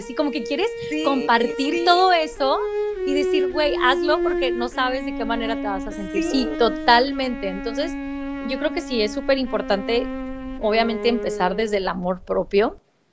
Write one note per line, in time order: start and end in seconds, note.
0.00 2.35 A#4
2.36 2.95 G#4
2.95 3.51 F#4
3.51 4.69 F4
4.73 5.89 C#4
5.89 7.07 D#4
7.08 9.43 C#4
9.44 10.60 C4
10.60 11.78 G#3